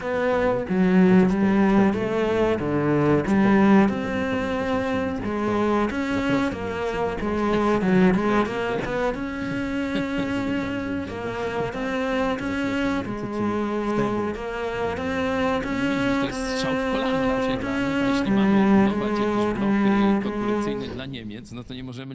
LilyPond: \new Staff \with { instrumentName = "cello" } { \time 4/4 \tempo 4 = 92 b4 fis4 g4 a4 | d4 g4 c'2 | gis4 cis'4 ais4 gis4 | fis8 gis8 ais8 b8 cis'2~ |
cis'4 ais4 c'4 cis'4 | gis2 ais4 c'4 | cis'4 c'2 cis'4 | g4 gis4 g4 gis4 | }